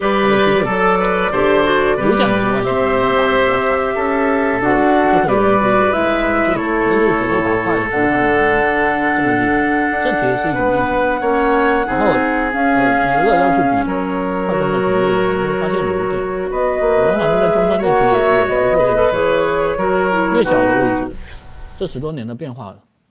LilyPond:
<<
  \new Staff \with { instrumentName = "flute" } { \time 4/4 \tempo 4 = 91 d''1 | e''2. fis''4 | d''4 e''4 cis''2 | fis''1~ |
fis''2. f''4~ | f''4 cis''2.~ | cis''4 dis''4 e''4 fis''8 e''8 | dis''4 cis''2 b'4 | }
  \new Staff \with { instrumentName = "oboe" } { \time 4/4 b'4 a'8 b'8 c''4 b'4 | c''2 a'2 | b'2 a'2~ | a'1 |
b'4 cis''4 gis'2~ | gis'4 ais'2.~ | ais'4 b'2 cis''4~ | cis''8 b'4. ais'4 fis'4 | }
  \new Staff \with { instrumentName = "clarinet" } { \time 4/4 g'4 a'4 g'8 fis'8 g'4~ | g'2. fis'4 | g'8 fis'8 e'2. | d'1~ |
d'4 cis'4 dis'4 cis'4~ | cis'2 fis'2~ | fis'2 gis'4 fis'4~ | fis'8 gis'16 a'16 gis'4 fis'8 e'8 dis'4 | }
  \new Staff \with { instrumentName = "bassoon" } { \time 4/4 g4 fis4 d4 g4 | c'2 cis'4 d'4 | g4 gis4 a4 a,4 | d2. d'4 |
b4 ais4 c'4 cis'4 | cis4 fis2.~ | fis4 b8 ais8 gis4 ais4 | b4 e4 fis4 b,4 | }
>>